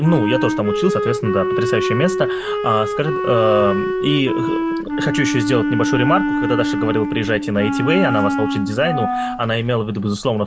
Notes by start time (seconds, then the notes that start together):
0.00 D#4
0.61 G#4
1.21 F#4
2.41 G#4
3.02 F#4
4.22 E4
4.86 D4
7.55 C#4
8.79 B3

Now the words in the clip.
ну, я тоже там учился, соответственно, да, потрясающее место. А, скажи, а, и хочу еще сделать небольшую ремарку. Когда Даша говорила, приезжайте на ITV, она вас научит дизайну, она имела в виду, безусловно,